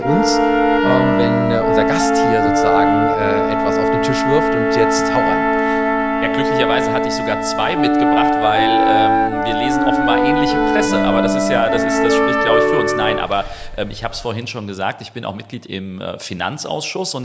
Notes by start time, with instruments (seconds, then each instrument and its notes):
0.00 bassoon A3, clarinet D4, oboe A#4, flute F5
0.82 bassoon G3, flute E5
1.59 bassoon A3, clarinet C#4, oboe A4
1.98 flute F5
2.36 bassoon D3, clarinet D4
3.16 bassoon A3, clarinet C#4, flute E5
7.72 bassoon D4, clarinet D4, flute F#5
8.51 bassoon C#4, clarinet E4, flute G5
9.29 bassoon D4, clarinet D4, flute F#5
9.67 bassoon C#4
10.05 bassoon B3, oboe B4
10.48 bassoon A3
10.87 bassoon G3, flute E5
11.65 bassoon A3, clarinet C#4, oboe A4
12.07 flute D5
12.43 bassoon D3, clarinet F#4